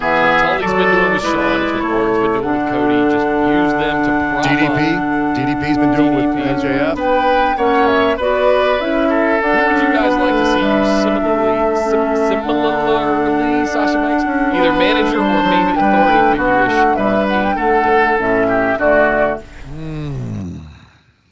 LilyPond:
<<
  \new Staff \with { instrumentName = "flute" } { \time 4/4 \tempo 4 = 99 e''4 d''2 cis''4 | fis''1~ | fis''2.~ fis''8 g''8~ | g''8 fis''8 e''8 d''4 e''4 fis''8~ |
fis''4. e''2~ e''8~ | e''8 fis''2.~ fis''8~ | fis''4 a''4 g''4 fis''4 | e''8 fis''16 g''16 fis''4 e''4 d''4 | }
  \new Staff \with { instrumentName = "oboe" } { \time 4/4 gis'4 a'4 b'4 a'4~ | a'1~ | a'2.~ a'8 b'8~ | b'8 cis''4 b'4. a'4~ |
a'8 b'2 a'4.~ | a'1 | b'4 c''4 b'4 fis'4 | b'4 a'4. g'8 fis'4 | }
  \new Staff \with { instrumentName = "clarinet" } { \time 4/4 b4 fis'4 e'2 | d'1~ | d'1~ | d'8 cis'4 fis'4 e'4 d'8~ |
d'2.~ d'8 cis'8~ | cis'8 d'2.~ d'8~ | d'1~ | d'2 cis'4 a4 | }
  \new Staff \with { instrumentName = "bassoon" } { \time 4/4 e4 fis4 gis4 a4 | d1~ | d4. d'4 cis'4 b8~ | b8 ais4 b4 cis'4 d'8 |
cis'8 b8 a8 g4 a4.~ | a8 d2 d'4 cis'8 | b8 a8 g8 fis8 g8 a8 b8 a8 | g4 a4 a,4 d4 | }
>>